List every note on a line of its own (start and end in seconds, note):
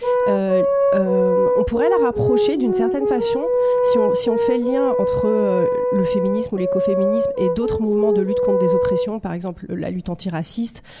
0.01 0.43 B4
0.47 1.05 C#5
1.05 1.69 B4
1.71 2.12 A#4
2.12 2.55 G#4
2.55 2.97 F#4
2.97 3.18 G#4
3.18 3.38 A#4
3.38 4.23 B4
4.23 4.61 A#4
4.61 6.51 B4
6.55 7.35 C#5
7.35 7.56 B4
7.60 7.81 A4
7.82 8.25 G#4
8.25 9.09 B4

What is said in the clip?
euh, euh, on pourrait la rapprocher d'une certaine façon si on, fait le lien entre euh, le féminisme ou l'écoféminisme et d'autres mouvements de lutte contre des oppressions, par exemple la lutte antiraciste.